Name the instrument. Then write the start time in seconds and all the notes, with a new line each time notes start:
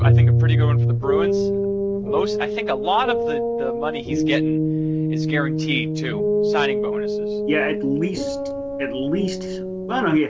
tuba
0.00 A#2
1.02 G3
2.05 G#3
3.03 A#3
4.08 D#3
6.10 G#3
8.16 C#4
9.17 F#3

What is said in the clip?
I think a pretty good one for the Bruins. Most, I think, a lot of the the money he's getting is guaranteed too, signing bonuses. Yeah, at least at least. Well, no, yeah.